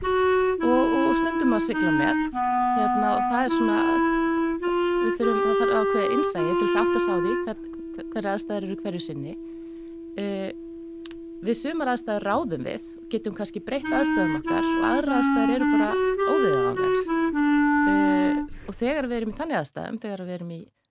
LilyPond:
\new Staff \with { instrumentName = "clarinet" } { \time 4/4 \tempo 4 = 104 fis'4 e'2 dis'4 | b2 e'2 | f'4 g'2 f'4~ | f'4 e'2.~ |
e'1~ | e'1 | dis'4 e'4 cis'4 d'8 fis'8 | g'4 fis'8 e'8 d'2 | }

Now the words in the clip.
og, og stundum að sigla með. Hérna, og það er svona við þurfum, það þarf ákveða innsægi til þess átt að sá því hver, hver aðstæðar eru hverju sinni. Uh, við sumar aðstæðar ráðum við og getum kannski breytt aðstæðum okkar og aðra aðstæðar eru bara óviðræðanlegar. Uh, og þegar við erum í þannig aðstæðum, þegar við erum í